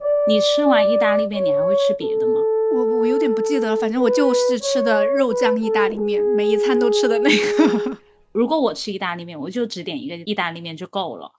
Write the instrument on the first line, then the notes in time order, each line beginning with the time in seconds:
horn
0.00 D5
1.32 C#5
2.00 A4
3.96 B4
4.60 C#5
5.27 B4
5.61 A4
5.97 G#4